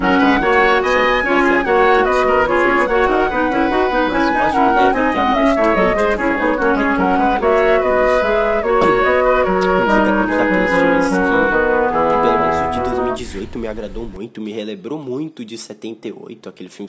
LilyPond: <<
  \new Staff \with { instrumentName = "flute" } { \time 4/4 \tempo 4 = 146 fis''2 gis''2 | fis''4 dis''4 cis''4 fis''4~ | fis''2 gis''4 fis''4 | gis''8 fis''8 e''4 dis''4 cis''4~ |
cis''4 fis''4 e''4 dis''4 | e''4 cis''4 dis''4 cis''4 | dis''8 cis''8 b'2 ais'4 | b'4 gis'2 fis'4 | }
  \new Staff \with { instrumentName = "oboe" } { \time 4/4 ais'8 b'8 cis''4 dis''4 cis''8 gis'8 | cis''4 b'8 ais'8 gis'4 cis''8 ais'8 | b'2. ais'4 | dis''4. cis''4 c''8 gis'4 |
fis'8 gis'8 ais'8 b'8 cis''4 b'4~ | b'4 cis''4. b'8 ais'4~ | ais'4 gis'2 fis'4~ | fis'4 e'2~ e'8 dis'8 | }
  \new Staff \with { instrumentName = "clarinet" } { \time 4/4 cis'4 fis'2 f'4 | fis'2 f'4 fis'4 | dis'8 e'8 fis'8 dis'8 e'8 dis'8 cis'8 fis'8 | dis'8 cis'16 c'16 cis'8 e'8 a'8 gis'8 e'8 dis'8 |
cis'2 fis'2 | gis'4 fis'2. | dis'2 cis'2 | b2.~ b8. a16 | }
  \new Staff \with { instrumentName = "bassoon" } { \time 4/4 fis8 gis8 ais4 b4 cis'4 | ais4 b4. cis'16 b16 ais8 dis'8 | b8 cis'8 dis'8 b8 cis'8 dis'8 e'8 cis'8 | c'8 gis8 cis'8 a8 fis8 gis8 cis'8 b8 |
ais8 gis8 fis8 gis8 ais4 b4 | gis4 ais4 b4 fis4 | g4 gis8 fis8 f4 fis8 e8 | dis4 e4 e,4 b,4 | }
>>